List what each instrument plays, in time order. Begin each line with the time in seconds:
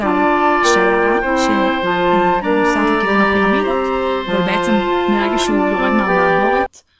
0.00 bassoon D4, clarinet F4, oboe D5, flute A5
0.62 bassoon A#3, flute G5
1.21 bassoon C4, clarinet E4, oboe C5
1.82 bassoon F3, clarinet F4, flute A5
2.40 bassoon A#3, clarinet D4, oboe D5, flute A#5
2.76 bassoon A3
3.03 bassoon G3, clarinet G4
3.63 bassoon C4, oboe C5
4.26 bassoon F3, clarinet F4, flute A5
4.86 bassoon F4
5.18 bassoon E4
5.46 bassoon D4, oboe D5
5.76 bassoon C4
6.05 bassoon B3, clarinet G4, flute G5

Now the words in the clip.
על שיירה שנוסעת לכיוון הפירמידות. אבל בעצם ברגע שהוא יורד מהמעבורת